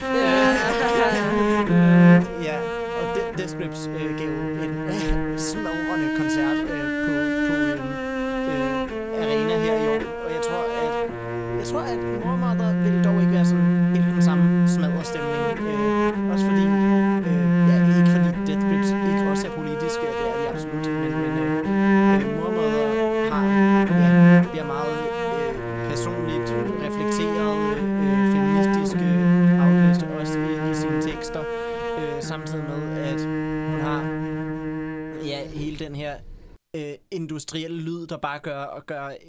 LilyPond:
\new Staff \with { instrumentName = "cello" } { \time 4/4 \tempo 4 = 54 c'8 ais8 gis8 f8 ais4 dis4~ | dis4 dis'4 d'4 c'4 | a4 ais4 ais,4 f4~ | f4. ais8 gis8 g4 f8~ |
f8 g4 ais4 dis4 g8 | a4 g8 f8 ais4 ais,4 | gis4 g4 f4 dis4 | ais4 dis2. | }